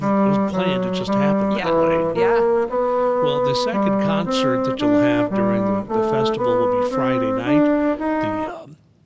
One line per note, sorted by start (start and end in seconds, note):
0.00 0.51 G3
0.51 1.04 F#3
1.06 1.59 G3
1.61 2.14 E3
2.14 2.67 A#3
2.69 3.72 B3
3.72 4.24 G3
4.24 4.77 C4
4.79 5.30 D4
5.30 5.83 G3
5.88 6.36 A3
6.36 6.90 B3
6.90 7.43 C4
7.44 7.97 D4
7.98 8.50 D#4